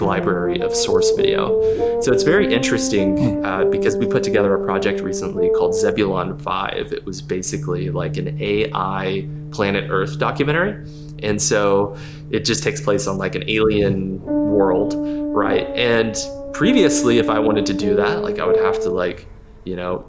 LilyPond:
\new Staff \with { instrumentName = "tuba" } { \time 4/4 \tempo 4 = 101 f4 ais8 a8 g8 a8 ais8 g8 | c'4 d'4 g2~ | g4 a4 d2~ | d1~ |
d1~ | d1 | d'2 cis'2 | d'2 gis4 a4 | }